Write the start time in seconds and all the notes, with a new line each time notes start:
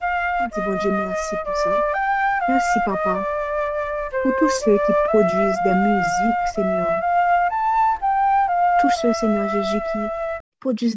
0.00 F5
0.51 D#5
1.45 D5
1.93 G5
2.40 F5
2.90 D#5
3.13 D5
4.12 C5
4.60 D5
5.07 E5
5.55 F5
6.54 E5
7.00 F5
7.49 A5
8.01 G5
8.47 F5
8.95 E5